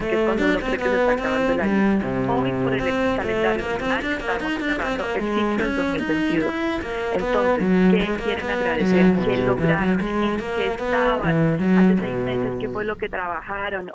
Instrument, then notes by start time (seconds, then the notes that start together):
cello
0.00 A3
0.38 D4
0.61 C4
0.79 B3
1.18 C4
1.61 G3
2.02 C3
2.79 C4
3.23 A3
3.59 A#3
3.80 C4
4.01 D4
4.20 A#3
4.40 D#4
4.60 D4
4.82 C4
4.99 A#3
5.19 G#3
5.61 C#4
5.98 D#4
6.40 E4
6.81 A#3
7.19 B3
7.59 F#3
8.02 G#3
8.18 A#3
8.40 B3
8.79 F#3
9.18 B2
9.58 E3
9.79 F#3
10.00 G#3
10.39 A#3
10.78 B3
11.23 E3
11.58 F#3
12.00 B2